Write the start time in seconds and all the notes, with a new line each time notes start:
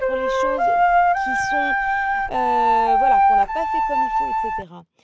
0.00 C5
0.57 F5
1.13 G5
2.33 A5
2.86 G5
3.47 A5